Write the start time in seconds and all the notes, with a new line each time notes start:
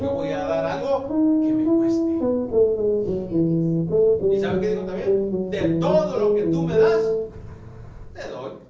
0.00 C#4
1.09 D#4
1.65 E4
2.20 B3
2.52 A3
2.77 G#3
3.07 F#3
3.31 E3
3.90 A3
4.21 G3
4.49 F#3
5.04 G3
5.31 F#3
5.60 E3
5.87 F#3
6.15 G#3
6.43 E3
6.71 A3